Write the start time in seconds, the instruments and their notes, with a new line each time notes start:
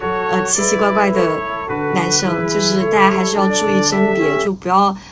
0.00 tuba F#3, trombone F#4, horn A4, trumpet C#5
0.54 tuba G#3, trombone E4, horn B4, trumpet D5
1.12 tuba A3, trumpet C#5
1.36 horn A4
1.67 tuba D3, trombone F#4, trumpet B4
2.22 tuba E3, trombone E4, horn G#4
2.79 tuba A3, horn A4, trumpet C#5
3.08 tuba G3
3.33 tuba F#3, trombone D4
3.39 trumpet D5
3.65 tuba D3
3.91 tuba A3, horn G4, trumpet E5
4.19 trombone C#4